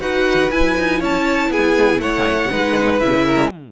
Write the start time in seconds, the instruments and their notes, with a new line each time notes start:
0.00 cello D#4, viola F#4, violin B4 F#5
0.50 cello E4, viola E4, violin G#5
0.77 cello D#4
0.99 cello C#4, violin C#5 A5
1.48 cello B3, violin G#4 G#5
1.98 cello A3, violin C#5 F#5
2.49 cello G#3, viola D#4, violin B4
2.99 cello C#3, viola E4, violin E5
3.25 violin A#4